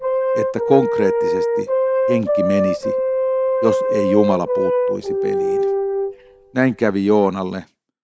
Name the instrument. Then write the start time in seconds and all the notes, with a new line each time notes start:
horn
0.00 C5
0.56 A#4
1.67 C5
2.25 D5
2.81 C5
4.45 B4
5.03 G4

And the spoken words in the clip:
että konkreettisesti henki menisi, jos ei Jumala puuttuisi peliin. Näin kävi Joonalle.